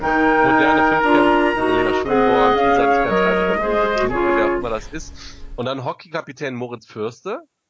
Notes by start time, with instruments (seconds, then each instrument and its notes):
0.00 bassoon D#3, clarinet D#4, oboe A#4, flute G5
0.49 bassoon D#4
0.99 bassoon D4, clarinet F4, flute A#5
1.55 bassoon D#4, clarinet F#4
2.04 bassoon C4, clarinet G#4, oboe D#5, flute F#5
2.55 bassoon C#4, flute F5
2.79 oboe C#5
3.07 bassoon F#3, clarinet A#4, flute D#5
3.58 bassoon G#3, clarinet G#4, oboe C5
3.96 clarinet F#4
4.08 bassoon C#3, clarinet F4, oboe G#4, flute C#5